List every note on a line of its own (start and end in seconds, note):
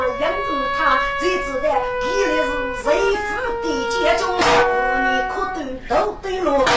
0.00 1.70 C#5
1.72 2.84 B4
2.84 3.12 A#4
3.12 3.41 G#4
3.43 4.54 A#4
4.54 5.67 F#4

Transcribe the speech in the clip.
因二他最知道，给的是谁府的家中，妇女可都都对路，